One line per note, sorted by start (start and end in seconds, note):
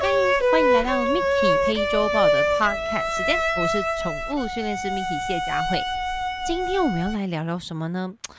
0.00 0.40 C#5
0.40 0.84 B4
0.87 1.74 C#5
1.75 2.62 D5
2.63 4.36 E5
4.36 7.16 F#5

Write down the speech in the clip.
嗨，欢迎来到 Miki 配周报的 Podcast 时间，我是宠物训练师 Miki 谢佳慧。今天我们要来聊聊什么呢？